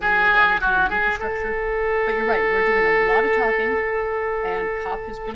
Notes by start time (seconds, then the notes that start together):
0.01 G#4
0.60 F#4
0.89 G#4
1.19 A4